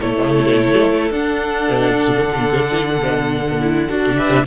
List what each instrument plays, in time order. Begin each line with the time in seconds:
0.00 cello A3, viola E4, violin A4 C#5
1.10 cello D4, viola D4, violin F#5
2.22 cello D3
3.61 viola E4
3.88 cello D4, viola F#4
4.16 viola G4, violin B4 E5